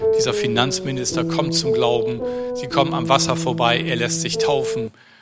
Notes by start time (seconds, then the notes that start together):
0.00 A3
0.26 G#3
0.53 F#3
1.11 E3
1.62 A3
2.19 B3
2.70 E3
4.33 A3